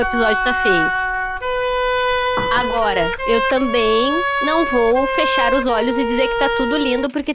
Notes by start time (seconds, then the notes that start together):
0.00 F#4
1.40 B4
2.80 A#4
3.18 C5
3.55 C#5
4.94 C5
5.67 A#4